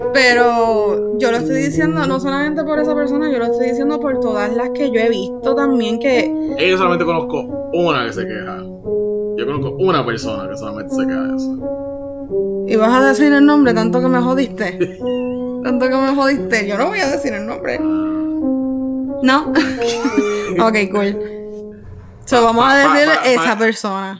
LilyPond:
\new Staff \with { instrumentName = "tuba" } { \time 4/4 \tempo 4 = 88 b8 ais8 gis4 dis8 e8 fis4 | b4 ais4 b2 | ais4 dis'8 cis'8 b4 cis'4 | fis4 gis4 cis4 cis'4 |
c'4 cis'4 g4 gis4 | f4 fis4 b4 cis'4 | fis4 cis'4 dis'4 c'4 | cis'8 c'8 ais8 gis8 fis4 gis4 | }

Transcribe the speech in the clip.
Pero yo lo estoy diciendo no solamente por esa persona, yo lo estoy diciendo por todas las que yo he visto también que Y yo solamente conozco una que se queja. Yo conozco una persona que solamente se queja de eso. y vas a decir el nombre tanto que me jodiste. tanto que me jodiste. Yo no voy a decir el nombre. Ah, No. ok, cool. So Pa- vamos a pa- decir pa- esa persona.